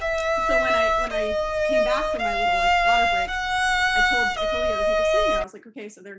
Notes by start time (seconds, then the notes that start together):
0.00 E5
1.10 D#5
2.18 F5
3.27 F#5
4.36 D#5